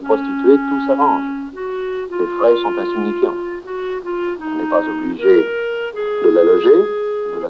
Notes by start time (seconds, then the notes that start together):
0.00 C#4
1.52 F#4
2.08 F4
3.63 F#4
4.02 F4
4.37 D#4
5.17 A#4
5.93 G#4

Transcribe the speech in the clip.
prostituée, tout s'arrange. Les frais sont insignifiants. On n'est pas obligé de la loger, de la